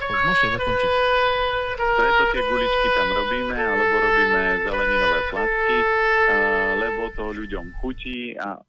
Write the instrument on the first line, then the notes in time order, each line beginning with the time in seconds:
oboe
0.00 C#5
0.58 B4
1.78 A#4
2.35 B4
3.57 A4
4.72 B4
5.35 A4